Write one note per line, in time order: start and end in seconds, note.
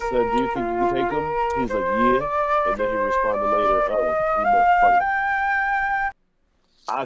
0.00 0.55 A#4
0.55 1.10 F4
1.10 1.65 A#4
1.69 2.20 C5
2.20 2.75 D5
2.78 3.33 C5
3.33 3.88 D5
3.89 4.44 D#5
4.44 5.00 F5
5.00 6.11 G5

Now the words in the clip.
said, "Do you think you can take him?" He's like, "Yeah," and then he responded later, "Oh, he meant funny." I